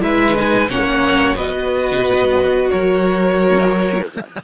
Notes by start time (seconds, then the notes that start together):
0.00 G#3 E4 B4 E5
0.35 D#4 G#5
0.69 A#3 C#4 C#5 F#5
1.36 B3 F#4 B4 D#5
2.70 F#3 A#4 C#5